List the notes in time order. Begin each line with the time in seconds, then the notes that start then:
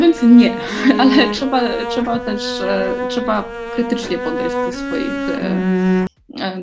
0.00 A#3
0.69 G#3
1.38 A#3
2.06 B3
3.35 A#3
4.08 B3
4.73 C#4
5.41 F#3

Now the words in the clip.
więc nie, ale trzeba, trzeba też e, trzeba krytycznie podejść do swoich, e, e,